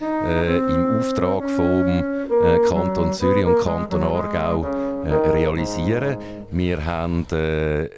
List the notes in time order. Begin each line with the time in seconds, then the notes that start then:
0.00 D#4
0.45 C4
1.37 C#4
2.28 A#3
2.73 F#3
3.19 B3
3.44 A#3
3.64 G#3
3.89 F#3
4.12 G#3
4.61 C#3
5.08 D#3
5.54 G#2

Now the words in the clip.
äh, im Auftrag vom äh, Kanton Zürich und Kanton Aargau äh, realisieren. Wir haben